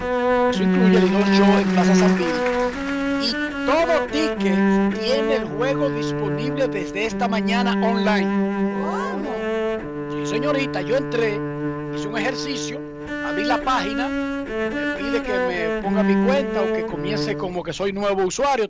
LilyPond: \new Staff \with { instrumentName = "cello" } { \time 4/4 \tempo 4 = 110 b4 fis4 g4 fis4 | b4 cis'4 d'8 cis'8 b8 a8 | g4 a4 d2~ | d4 g2.~ |
g4 a4 d2~ | d1 | d'4 cis'4. a8 d'8 cis'8 | b8 a8 g4 a4 d4 | }